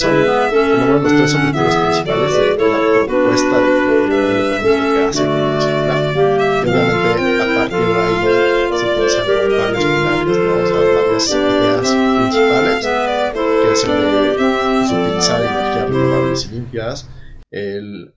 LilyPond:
<<
  \new Staff \with { instrumentName = "violin" } { \time 4/4 \tempo 4 = 117 e''2 fis''4 e''4 | d''4 cis''4 b'2 | e''2 d''2~ | d''8 e''8 f''4 g''4 f''4~ |
f''4 d''4. dis''8 f''4 | c''2 d''4 e''4 | f''4 e''8 d''8 c''4 d''4 | e''4 d''2 c''4 | }
  \new Staff \with { instrumentName = "clarinet" } { \time 4/4 b'4 a'2 gis'4 | a'8 b'8 a'4 fis'2 | b'4 a'4 fis'2 | g'4 a'4 ais'4 a'4 |
c''4 d''8 c''8 ais'2 | a'2 g'2 | a'4 b'4 a'4. g'8~ | g'4 a'4 g'2 | }
  \new Staff \with { instrumentName = "clarinet" } { \time 4/4 e'8 b8 cis'4 d'8 cis'8 b4 | fis'4 e'4 d'2~ | d'4 cis'4 a2 | ais4 c'8 f'4 e'8 f'4~ |
f'2 g'4 f'4~ | f'4. e'8 d'4 c'4~ | c'4 b4 e'4 d'4 | c'4. b16 a16 b4 e'4 | }
  \new Staff \with { instrumentName = "tuba" } { \time 4/4 gis4 a4 d4 e4 | fis8 gis8 a4 b4. a8 | g4 a4 d2 | g4 f4 c'4 f4 |
a4 ais8 a8 g4 d8 dis8 | f4 a4 b4 c'4 | a4 gis4 a4 b4 | c'4 f4 g4 c4 | }
>>